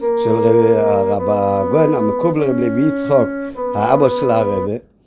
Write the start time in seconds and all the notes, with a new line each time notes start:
0.00 A#3
1.17 B3
2.35 C#4
3.55 B3